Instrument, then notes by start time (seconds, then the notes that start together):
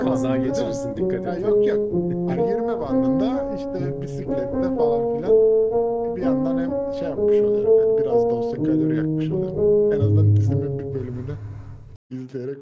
tuba
0.00 C4
0.48 C#4
0.98 F#3
1.42 G#3
1.92 F3
2.36 A#3
2.89 C4
3.31 C#4
3.79 C#3
4.28 C#4
4.52 C4
4.76 A#3
5.26 A3
5.71 A#3
6.21 C4
6.68 C#4
7.16 G#3
7.64 A3
8.09 A#3
8.58 D#3
9.31 F#3
9.56 G#3
9.99 G#2
10.47 C#3